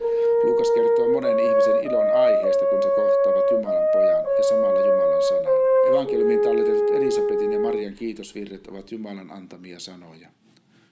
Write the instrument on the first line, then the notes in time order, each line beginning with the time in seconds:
horn
0.00 A#4
1.21 C#5
1.85 D#5
2.43 C#5
3.64 D#5
4.24 C#5
5.45 C5
6.04 G#4